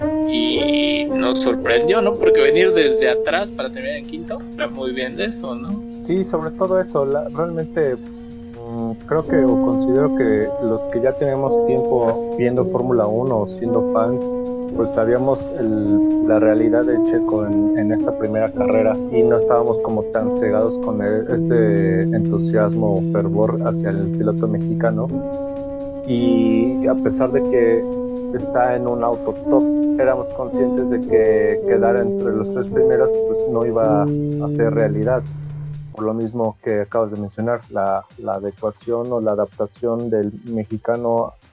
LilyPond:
\new Staff \with { instrumentName = "tuba" } { \time 4/4 \tempo 4 = 55 dis'8 d'8 c'8 ais8 a4 ais4~ | ais1~ | ais8 c'4 cis'4 ais4 fis8~ | fis8 b4 cis'4 dis'4 e'8 |
dis'8 cis'8 b8 a4 b4 e8~ | e2. cis'4 | c'4 b4 cis'4 d'8 cis'8 | b8 a8 g4 a4 d4 | }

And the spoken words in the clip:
y, nos sorprendió, ¿no? Porque venir desde atrás para terminar en quinto, era muy bien de eso, ¿no? Sí, sobre todo eso, realmente mm, creo que o considero que los que ya tenemos tiempo viendo Fórmula 1 o siendo fans, pues sabíamos la realidad de Checo en, esta primera carrera y no estábamos como tan cegados con este entusiasmo o fervor hacia el piloto mexicano. Y a pesar de que está en un auto top éramos conscientes de que quedar entre los tres primeros pues no iba a ser realidad. Por lo mismo que acabas de mencionar, la, adecuación o la adaptación del mexicano